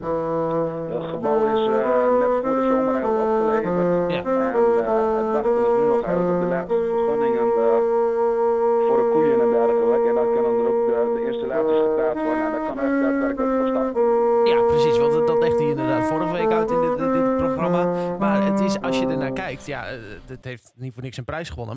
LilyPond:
\new Staff \with { instrumentName = "bassoon" } { \time 4/4 \tempo 4 = 99 e2 a4 b4 | c'4 a4 f4 c'8 ais8 | a4 ais4 f4 ais4~ | ais1~ |
ais2. dis4 | dis'4 cis'4 c'4 ais4~ | ais2 dis'4 a8 b8 | c'4 f4 g4 c4 | }